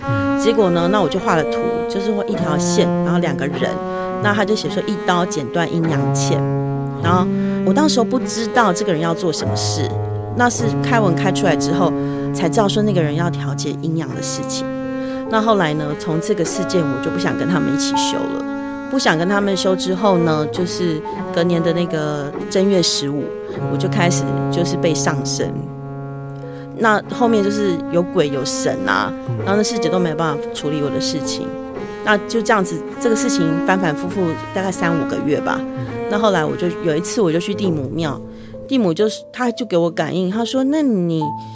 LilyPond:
\new Staff \with { instrumentName = "double bass" } { \time 4/4 \tempo 4 = 51 cis'8 c'8 ais4 f4 fis4 | gis4 cis4 g4 gis4 | gis,4 cis2. | c'4. gis8 cis'2~ |
cis'8 c'8 ais8 gis8 fis4 gis4 | cis2. cis'4 | c'4 ais4 c'4 gis4 | cis'4 dis'8 cis'8 c'8 ais8 gis4 | }